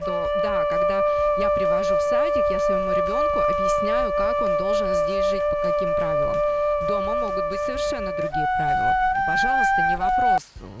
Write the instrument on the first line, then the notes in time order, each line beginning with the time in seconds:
flute
0.00 D5
8.30 F#5
9.13 G5
9.98 F#5